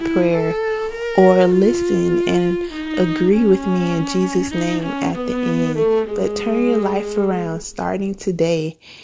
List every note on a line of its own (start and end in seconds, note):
0.00 0.30 E4
0.33 0.91 A4
0.91 1.51 A#4
1.51 2.70 F4
2.70 3.31 D#4
3.32 4.50 C#4
4.50 4.81 D#4
4.82 5.12 C#4
5.14 5.75 B3
5.75 6.05 A3
6.07 7.58 G#3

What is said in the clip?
prayer or listen and agree with me in Jesus' name at the end. But turn your life around starting today